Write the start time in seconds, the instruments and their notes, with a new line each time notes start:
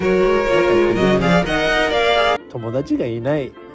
0.00 cello F#3, viola F#4, violin A#4 C#5
0.25 cello G#3
0.46 cello A#3, viola F4
0.71 cello G#3
0.95 cello F#3, viola F#4, violin D#5
1.19 cello F3, viola G#4, violin D5 F5
1.43 cello D#3, viola A#4, violin D#5 F#5
1.67 cello D#4
1.89 cello A#3, violin D5 F5
2.16 viola G#4